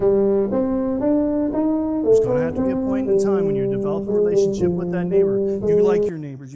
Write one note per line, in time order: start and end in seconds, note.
0.00 0.50 G3
0.51 1.00 C4
1.00 1.51 D4
1.53 2.04 D#4
2.04 2.26 A3
2.26 2.52 B3
2.56 3.06 C4
3.06 4.07 G3
4.07 4.31 G#3
4.31 4.57 G3
4.59 5.10 F3
5.10 5.61 G3
5.61 6.09 G#3